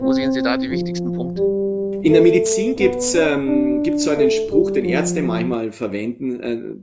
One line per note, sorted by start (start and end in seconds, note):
0.00 0.69 C4
0.70 1.35 F3
1.35 2.04 G3
2.07 2.76 A3
2.79 3.13 B3
3.13 3.46 C#4
3.46 4.14 D4
4.14 4.49 A3
4.50 4.83 G3
4.83 5.52 F3